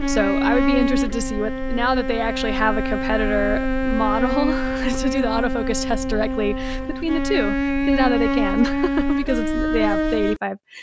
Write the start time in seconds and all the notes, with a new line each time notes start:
0.00 C#4
1.10 C4
7.06 C#4
9.27 D#4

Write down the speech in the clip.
So I would be interested to see what now that they actually have a competitor model to do the autofocus test directly between the two because now that they can because it's they have the 85